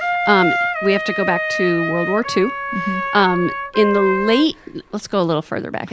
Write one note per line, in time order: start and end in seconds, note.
0.00 0.74 F5
0.74 2.22 D#5
2.23 3.71 C#5
3.74 4.48 C5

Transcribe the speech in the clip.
um, we have to go back to World War II. Um, in the late, let's go a little further back.